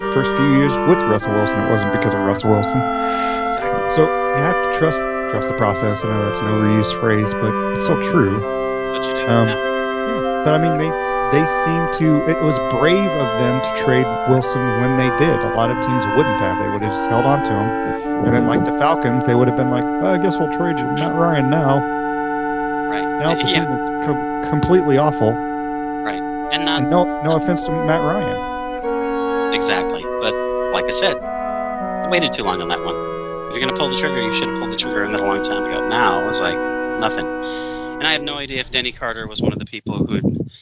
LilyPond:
<<
  \new Staff \with { instrumentName = "flute" } { \time 4/4 \tempo 4 = 50 d''4 e''4 f''2 | e''4 d''2 e''4~ | e''8 f''8 g''4 e''4. f''8 | g''4 a''4 g''4 fis''4~ |
fis''1~ | fis''1~ | fis''4 dis''4 e''8 dis''8 cis''4~ | cis''4 b'2. | }
  \new Staff \with { instrumentName = "oboe" } { \time 4/4 ais'8 a'8 g'4 e''4 d''4~ | d''8 c''4. b'4 c''4~ | c''4 d''4 c''2 | d''4 c''4 ais'8 a'4.~ |
a'1~ | a'2. b'4 | cis''4 b'2. | ais'4 fis'2. | }
  \new Staff \with { instrumentName = "clarinet" } { \time 4/4 g'8 f'8 e'8 d'8 c'4 g'4~ | g'4 a'4 g'2~ | g'2. a'4 | g'8 f'8 dis'4 e'4 d'4~ |
d'1~ | d'1 | cis'4 fis'4 b4 gis'4 | fis'8 e'8 dis'2. | }
  \new Staff \with { instrumentName = "bassoon" } { \time 4/4 g4 c'8 b8 a4 b4 | c'4 f4 g4 c4 | c'4 b4 c'4 a4 | b4 c'4 cis'4 d'4~ |
d'4 d2.~ | d2 d'4 b4 | ais4 b4 gis8 fis8 e4 | fis4 b,2. | }
>>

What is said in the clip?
First few years with Russell Wilson, it wasn't because of Russell Wilson. exactly. So you have to trust trust the process. I know that's an overused phrase, but it's still true. But you do. Um, yeah. Yeah, but I mean they they seem to it was brave of them to trade Wilson when they did. A lot of teams wouldn't have. They would have just held on to him. And then like the Falcons, they would have been like, oh, "I guess we'll trade Matt Ryan now." Right. Now the yeah. team is com- completely awful. Right. And not And no no offense to Matt Ryan. exactly. But like I said, I waited too long on that one. If you're going to pull the trigger, you should have pulled the trigger on that a long time ago. Now, I was like, nothing. And I have no idea if Denny Carter was one of the people who had,